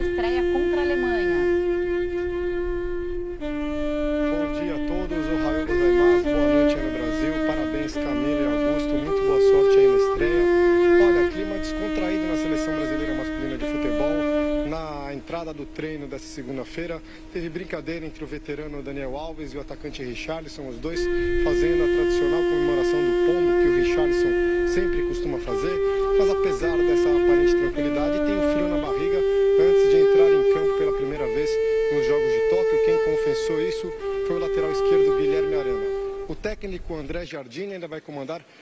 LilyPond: \new Staff \with { instrumentName = "viola" } { \time 4/4 \tempo 4 = 53 f'2. d'4~ | d'8 dis'8 f'8 d'8 dis'4 d'4 | g'4 f'4 dis'2 | d'4 dis'2.~ |
dis'2~ dis'8 f'4.~ | f'2~ f'8 g'4 f'8~ | f'8 d'4 g'2 a'8~ | a'2 g'2 | }